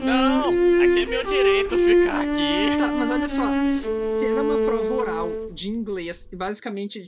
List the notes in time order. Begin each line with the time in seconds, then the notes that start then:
0.00 C4
0.44 F4
1.07 A#4
1.25 G4
1.71 F4
2.10 D4
3.29 C#4
3.83 A3